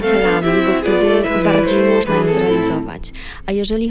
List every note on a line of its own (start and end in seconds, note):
0.00 0.20 A3
0.00 0.22 C4
0.00 0.43 A4
0.00 0.41 F5
0.21 0.41 B3
0.21 0.42 D4
0.41 0.85 C4
0.41 0.83 E4
0.41 0.64 G4
0.41 0.82 E5
0.64 0.80 F#4
0.80 1.05 B3
0.80 1.22 F4
0.80 1.01 G#4
0.80 1.23 D5
1.03 1.26 A3
1.03 1.23 A4
1.22 1.43 G#3
1.22 2.04 E4
1.22 1.85 B4
1.22 1.43 E5
1.43 1.63 E3
1.43 1.64 D5
1.64 2.05 A3
1.64 2.05 C5
1.85 2.06 A4
2.05 2.46 E3
2.05 2.27 D4
2.05 2.48 G#4
2.05 2.25 B4
2.26 2.90 C4
2.26 2.87 A4
2.46 2.87 A2
2.46 2.89 E4